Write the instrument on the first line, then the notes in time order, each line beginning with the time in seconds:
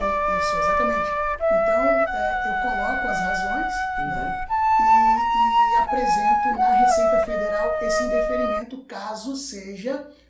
flute
0.00 D5
1.39 E5
2.06 F#5
4.48 A5
5.16 A#5
5.86 G#5
6.56 F#5
6.91 E5
7.26 D#5